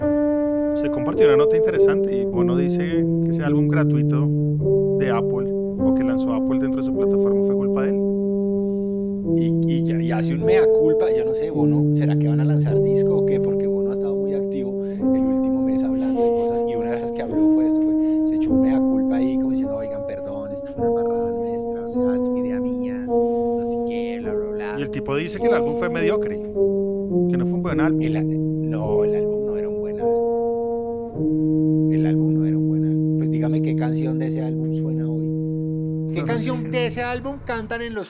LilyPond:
\new Staff \with { instrumentName = "tuba" } { \time 4/4 \tempo 4 = 52 d'4 a8 g8 f8 e8 d4 | g4 c'4 g2 | e4 a4 d4 g4~ | g4 c'4 ais4 dis'4 |
c'4 cis'4 ais4 b4 | ais4 gis4 ais8 gis8 g8 f8 | dis4 gis4 ais4 dis4~ | dis1 | }